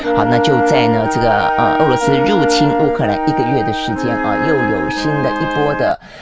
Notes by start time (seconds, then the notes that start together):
0.00 A#3 D4 A#4 F5
1.00 D#4 G5
1.99 A#3 D4 F5
2.97 D#4 G5
3.93 C4 G#4 G#5
4.95 G#3 C5